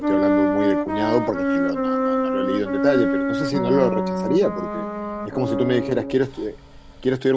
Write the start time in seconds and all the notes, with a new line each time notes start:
0.00 D4
0.86 D#4
1.32 C#4
1.73 C4
2.64 C#4
3.52 F#3
4.40 G#3
5.29 C#3